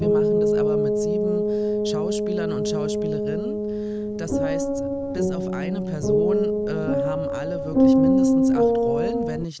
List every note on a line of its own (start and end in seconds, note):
0.00 4.29 G#3
4.31 5.16 C#4
5.16 6.02 F#3
6.02 6.86 G#3
6.86 7.72 C#4
7.75 8.55 C4
8.55 9.41 A#3